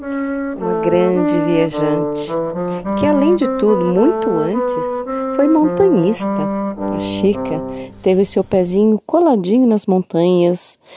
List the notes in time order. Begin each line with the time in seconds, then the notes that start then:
0.00 C#4
0.59 A3
1.13 D4
1.71 D3
2.26 E3
2.53 F3
2.83 G3
3.40 C4
3.65 B3
3.95 A3
4.52 B3
5.05 C4
5.61 F3
6.18 G3
6.76 G2
7.31 C3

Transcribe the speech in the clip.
uma grande viajante, que além de tudo, muito antes, foi montanhista. A Chica teve seu pezinho coladinho nas montanhas,